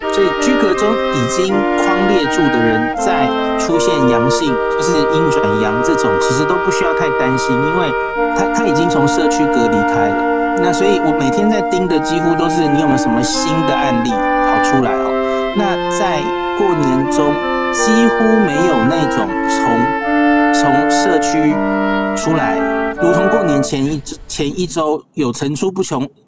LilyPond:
<<
  \new Staff \with { instrumentName = "flute" } { \time 4/4 \tempo 4 = 81 dis''2 f''4 g''4 | f''8 dis''8 d''4 dis''2~ | dis''2. f''4~ | f''1 |
g''2 gis''4 g''4 | e''4 a''2. | g''2 a''4 f''4~ | f''4 e''2 d''4 | }
  \new Staff \with { instrumentName = "oboe" } { \time 4/4 ais'4 c''4 ais'2 | c''4 ais'2.~ | ais'1~ | ais'1~ |
ais'2 c''4 d''4 | c''2. d''4~ | d''4 c''8 ais'8 a'2~ | a'4 ais'4 a'8 g'8 fis'4 | }
  \new Staff \with { instrumentName = "clarinet" } { \time 4/4 g'2 f'4 dis'4 | c'4 f'4 g'2~ | g'2. d'4~ | d'1 |
dis'2. d'4 | g'4 f'2.~ | f'4 e'2 d'4~ | d'2 cis'4 a4 | }
  \new Staff \with { instrumentName = "bassoon" } { \time 4/4 dis'8 d'8 c'4 d'4 dis'4 | a4 ais4 dis2~ | dis2. ais4~ | ais1 |
dis'4 d'4 c'4 b4 | c'4 f4 f'8 e'8 d'8 c'8 | ais4 c'4 cis'4 d'4 | d4 g4 a4 d4 | }
>>